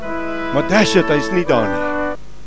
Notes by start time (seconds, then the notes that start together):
0.00 G#3 E4 B4 E5
0.71 A3 A4 C#5
1.43 B3 D4 G4 D5
1.78 F#4